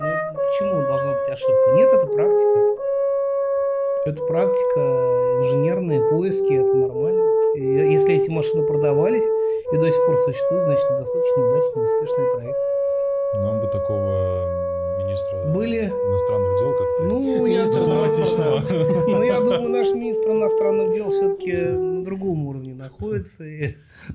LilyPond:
\new Staff \with { instrumentName = "horn" } { \time 4/4 \tempo 4 = 87 dis''8 cis''4. c''4 gis'4 | cis''2 b'2~ | b'8 a'8 g'4 a'4 g'4 | a'2 b'4 cis''4 |
b'4 a'8 b'8 cis''2~ | cis''2. b'4~ | b'4 a'2 b'4~ | b'8 g'8 a'4. g'8 fis'4 | }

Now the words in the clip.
Ну, это почему должна быть ошибка? Нет, это практика. Это практика, инженерные поиски, это нормально. И если эти машины продавались и до сих пор существуют, значит, это достаточно удачные, успешные проекты. Нам бы такого министра Были- иностранных дел, как ты. Ну, я думаю, ну, я думаю, наш министр иностранных дел все-таки на другом уровне находится, и